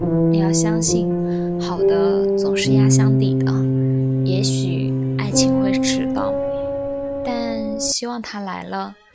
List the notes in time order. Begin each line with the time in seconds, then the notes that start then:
0.00 E3
0.87 F3
1.76 G3
2.65 C3
5.31 C4
6.15 C#4